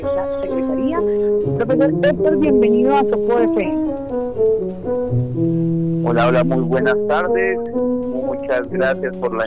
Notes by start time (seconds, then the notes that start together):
0.02 C#4
0.49 C4
0.94 G#3
1.45 C#3
1.68 D#3
1.91 F3
2.18 G3
2.43 G#3
3.37 E4
3.63 D#4
3.86 C#4
4.10 B3
4.36 A3
4.58 F#3
4.85 B3
5.10 B2
5.34 E3
6.78 G#3
7.26 A#3
7.72 B3
8.21 C#4
8.71 F#3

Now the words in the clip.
esa secretaría. Profesor Héctor, bienvenido a Sopo FM. Hola, hola, muy buenas tardes. Muchas gracias por la